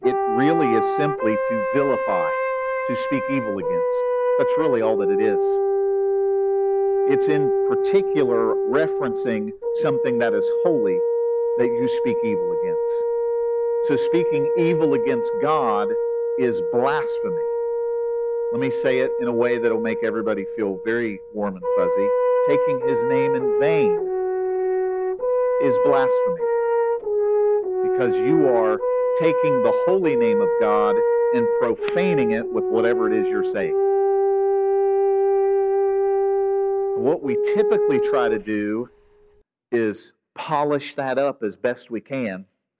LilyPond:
\new Staff \with { instrumentName = "horn" } { \time 4/4 \tempo 4 = 50 g'4 c''2 b'4 | g'1 | ais'1~ | ais'1~ |
ais'2 b'4 ais'8 gis'8 | fis'4 b'4 ais'8 gis'8 fis'4 | b'4 ais'4. gis'8 fis'4 | g'2. gis'4 | }